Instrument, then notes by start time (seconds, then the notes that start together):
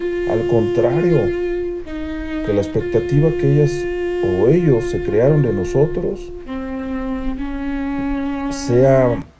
viola
0.00 F4
1.85 D#4
2.78 F4
6.45 C4
7.38 C#4